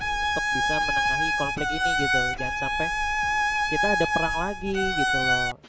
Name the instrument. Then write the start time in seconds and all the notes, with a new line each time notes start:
violin
0.00 G#5
1.56 F#5
2.38 G#5
4.73 F#5